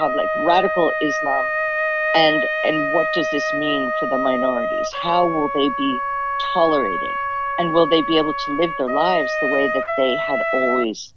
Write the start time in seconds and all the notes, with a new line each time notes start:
0.00 D#5
4.93 C#5
8.86 D#5
9.86 E5